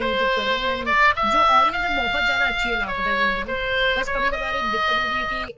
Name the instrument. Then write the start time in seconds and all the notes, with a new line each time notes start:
oboe
0.00 C5
0.85 D5
1.16 E5
1.72 F5
2.87 C#5
3.47 C5
4.06 C#5
4.31 D#5